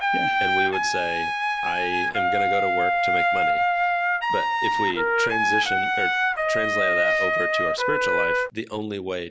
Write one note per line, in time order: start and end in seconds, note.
0.00 0.71 G5
0.72 2.13 G#5
2.14 4.21 F5
4.21 4.92 A#5
4.95 5.29 A#4
5.29 5.64 G#5
5.65 6.35 F#5
6.36 7.77 D#5
7.78 8.48 B4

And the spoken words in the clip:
yeah, And we would say, I am going to go to work to make money. But if we transition or translate that over to our spiritual life, the only way